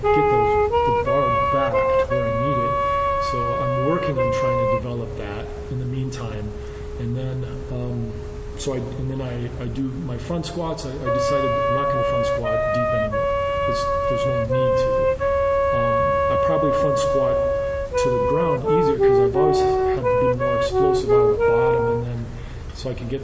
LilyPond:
\new Staff \with { instrumentName = "saxophone" } { \time 4/4 \tempo 4 = 87 gis'4 ais'8 cis''4 c''8 cis''4~ | cis''2 c''4 gis'4~ | gis'1~ | gis'1 |
cis''2 dis''4 cis''4~ | cis''4 c''4 cis''2~ | cis''2 b'4 a'8 g'8 | fis'4 b'8 cis''8 fis'8 gis'8 ais'4 | }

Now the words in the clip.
get those the bar back to where I need it. So I'm working on trying to develop that in the meantime. And then um, so I and then I, I do my front squats. I, I decided I'm not going to front squat deep anymore. There's, there's no need to. Um, I probably front squat to the ground easier because I've always have been more explosive out of the bottom, and then so I can get